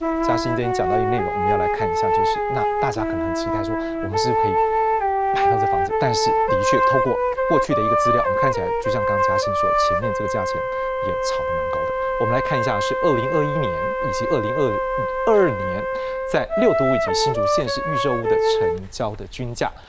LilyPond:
\new Staff \with { instrumentName = "flute" } { \time 4/4 \tempo 4 = 102 e'4 fis'4 gis'4 a'4 | gis'4 e'2 a'4~ | a'8 g'4. a'4 c''4 | b'8 c''8 d''4 c''8 ais'8 c''4 |
d''4 c''2.~ | c''1~ | c''1 | e''4 a'8 d''8 cis''4 a'4 | }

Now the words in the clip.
嘉欣这边讲到一个内容，我们要来看一下，就是那大家可能很期待说，我们是可以买到这房子，但是的确透过。过去的一个资料，我们看起来就像刚刚嘉欣说，前面这个价钱也炒得蛮高的。我们来看一下，是二零二一年以及二零二二年在六都以及新竹县市预售屋的成交的均价。